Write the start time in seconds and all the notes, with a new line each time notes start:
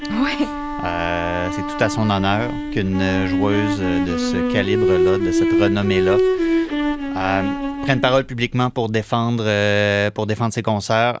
0.00 D4
2.91 C#4
3.49 D4
3.79 C#4
4.08 B3
4.64 F#4
5.19 E4
5.83 F#4
6.38 E4
6.69 D4
6.98 C#4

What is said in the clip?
Oui. Euh, c'est tout à son honneur qu'une joueuse de ce calibre-là, de cette renommée-là, euh, prenne parole publiquement pour défendre, euh, pour défendre ses concerts.